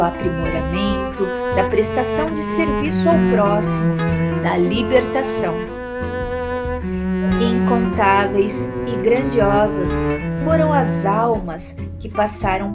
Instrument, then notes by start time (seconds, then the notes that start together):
cello
0.00 C4
1.14 B3
1.71 A3
2.28 G#3
2.87 F#3
3.41 E3
4.54 A3
5.67 B3
6.82 F#3
7.92 B2
9.07 C#3
9.63 D3
10.20 E3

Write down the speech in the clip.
aprimoramento, da prestação de serviço ao próximo, da libertação. Incontáveis e grandiosas foram as almas que passaram